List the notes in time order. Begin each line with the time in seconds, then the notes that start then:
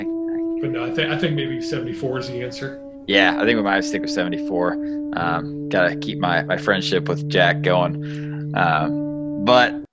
0.00 E4
2.04 C#4
3.11 D4
5.20 D3
8.77 D4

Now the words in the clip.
I, but no, I think I think maybe 74 is the answer. Yeah, I think we might stick with 74. Um, got to keep my my friendship with Jack going. Uh, but